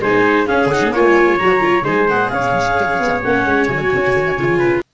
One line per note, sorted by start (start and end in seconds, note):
0.00 0.46 G#3
0.00 0.46 D#4
0.00 0.47 C5
0.00 0.46 G#5
0.46 0.69 C#4
0.46 0.93 C#4
0.46 0.93 G#4
0.46 0.69 F5
0.70 0.94 D#4
0.70 0.93 F#5
0.93 1.39 A#3
0.93 1.40 F4
0.93 1.84 C#5
0.93 1.38 G#5
1.38 1.83 F#3
1.38 1.60 F#4
1.38 1.83 A#5
1.60 1.83 F4
1.83 2.29 G#3
1.83 2.06 D#4
1.83 2.30 C5
1.83 2.08 G#5
2.08 3.24 G#4
2.08 2.29 F#5
2.29 2.99 C#4
2.29 4.58 C#5
2.29 3.21 F5
2.99 3.22 B3
3.23 3.45 A#3
3.23 3.69 C#4
3.23 3.65 F#5
3.45 3.67 G#3
3.65 3.90 F#3
3.65 4.37 F#4
3.65 4.80 G#5
3.94 4.37 C#4
4.37 4.82 C#3
4.37 4.82 F4
4.58 4.81 B4